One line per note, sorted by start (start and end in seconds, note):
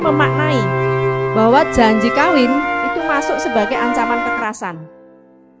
0.00 1.50 C3
0.00 1.49 E4
0.00 1.48 G4
0.00 1.48 C5
1.48 2.22 C4
1.48 2.23 G4
1.48 2.60 C5
1.48 2.24 E5
2.22 2.96 D4
2.22 2.97 F4
2.22 2.98 F5
2.61 4.44 A#4
2.97 3.71 D#4
2.97 3.72 D#4
2.97 3.72 G5
3.72 4.44 D4
3.72 4.44 F4
3.72 4.44 F5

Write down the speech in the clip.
memaknai bahwa janji kawin itu masuk sebagai ancaman kekerasan.